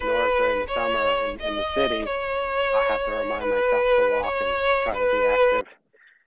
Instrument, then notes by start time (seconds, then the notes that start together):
violin
0.00 B4
0.67 C#5
1.39 D#5
2.05 C#5
3.40 B4
4.23 C#5
4.93 B4